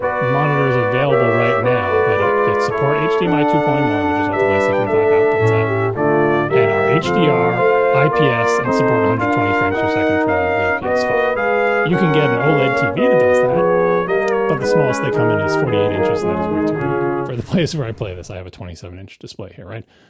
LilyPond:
<<
  \new Staff \with { instrumentName = "trumpet" } { \time 4/4 \tempo 4 = 111 d''2 e''4 d''4~ | d''4 cis''4 fis''2 | e''8. g''16 e''2 d''4 | e''4 f''2 d''4 |
c''4 f''4 fis''4 f''4 | dis''4 f''4 fis''4 f''4 | dis''4 cis''4 dis''8 cis''8 b'4 | ais'4 gis'2. | }
  \new Staff \with { instrumentName = "horn" } { \time 4/4 b'2 cis''4 b'4~ | b'4 a'2. | b'4 a'4. g'8 f'4 | g'4 a'4 c''4 ais'4 |
a'4 ais'2. | b'2 ais'4 b'8 cis''8 | fis'4 gis'4 ais'4 dis'8 gis'8~ | gis'8 g'8 dis'4 cis'8 dis'8 f'4 | }
  \new Staff \with { instrumentName = "trombone" } { \time 4/4 fis'2 g'4 fis'4 | f'4 e'4 d'2~ | d'2 cis'4 a4 | ais4 c'4 f'2 |
dis'4 f'4 dis'2 | fis'4 gis'4 cis'2 | b2 ais4 b8 cis'8 | dis'4 b8 ais8 gis4 cis'4 | }
  \new Staff \with { instrumentName = "tuba" } { \time 4/4 b2 ais4 b8 a8 | gis4 a4 d'2 | g4 a4 a,4 d4 | g4 f4 a4 ais4 |
c'4 d'4 dis'4 cis'4 | b8 ais8 gis4 fis4 gis8 ais8 | b4 f4 g4 gis4 | dis4 gis8 fis8 f8 dis8 cis4 | }
>>